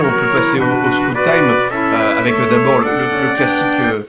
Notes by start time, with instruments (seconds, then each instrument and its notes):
0.00 double bass F#3, clarinet F#4, trumpet A#4 C#5
0.32 clarinet E4
0.57 double bass B2, clarinet D4, trumpet F#4 B4
1.13 double bass B3, clarinet F#4, trumpet B4 D5
1.68 double bass C#4, clarinet E4, trumpet A4 E5
1.98 trumpet B4
2.26 double bass A3, clarinet A4, trumpet C#5
2.82 double bass D4, trumpet D5 F#5
3.11 double bass C#4
3.35 double bass B3, clarinet D4, trumpet G5